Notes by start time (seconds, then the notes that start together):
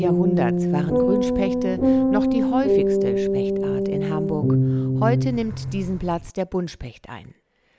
0.00 F3
0.89 B3
1.80 C4
2.64 G3
4.42 C3